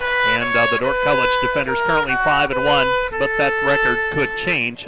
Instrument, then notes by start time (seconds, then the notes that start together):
oboe
0.00 B4
0.40 C#5
0.82 B4
1.66 A#4
2.07 F#4
2.51 B4
3.11 A4